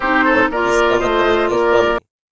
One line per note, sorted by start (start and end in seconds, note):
0.00 0.50 C4
0.00 0.53 D#4
0.00 0.24 G4
0.00 0.50 C5
0.24 0.49 A4
0.50 1.00 A#3
0.50 1.98 F4
0.50 0.99 A#4
0.50 0.99 D5
0.99 1.51 A3
0.99 1.49 C5
0.99 1.49 D#5
1.50 1.98 A#3
1.50 1.98 A#4
1.50 1.98 D5